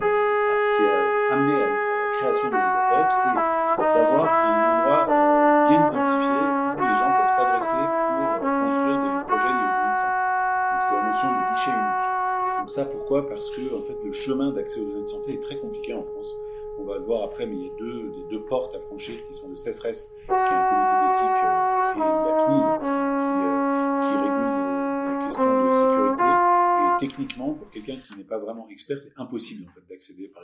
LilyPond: \new Staff \with { instrumentName = "trombone" } { \time 4/4 \tempo 4 = 71 gis'2. fis'4 | e'8 dis'8 e'4 d'4 cis'4 | fis'4 e'4 cis'4 fis'4~ | fis'2. gis'4~ |
gis'1~ | gis'1 | fis'2 dis'4 cis'4~ | cis'2 c'4 f'4 | }